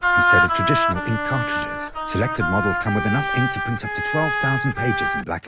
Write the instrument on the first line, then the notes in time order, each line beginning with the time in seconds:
oboe
0.01 F4
0.48 E4
0.94 D4
1.94 D#4
2.38 F4
2.84 G4
3.83 G#4
4.75 G4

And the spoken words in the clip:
instead of traditional ink cartridges. Selected models come with enough ink to print up to 12,000 pages in black